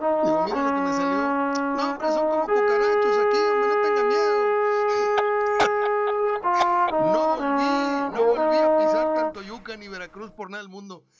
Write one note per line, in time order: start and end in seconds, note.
0.00 0.49 D#4
0.53 2.00 C#4
2.00 2.47 D#4
2.47 6.41 G#4
6.43 6.90 F4
6.90 7.38 D#4
7.38 8.12 C#4
8.14 8.35 A#3
8.35 9.34 D#4